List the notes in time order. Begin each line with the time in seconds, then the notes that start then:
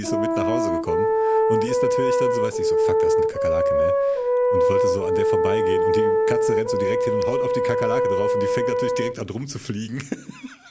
0.03 E4
0.85 A4
1.67 B4
2.51 A4
3.33 C#5
4.16 B4
4.98 A4
6.64 B4